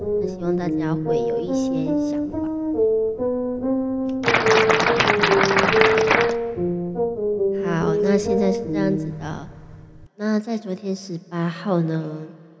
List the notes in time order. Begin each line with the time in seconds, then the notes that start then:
0.00 G#3
0.20 F#3
0.41 F3
0.62 D#3
1.05 A#3
1.47 C4
1.85 D4
2.32 D#4
2.74 A3
3.18 B3
3.61 C4
4.23 A#3
4.41 A3
4.85 A#3
5.04 G#3
5.27 G3
5.70 A3
6.13 A#3
6.56 F3
6.94 A#3
7.15 G#3
7.37 G3
7.81 G#3
8.25 A#3
8.64 D#3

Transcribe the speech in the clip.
那希望大家会有一些想法。好，那现在是这样子的。那在昨天十八号呢，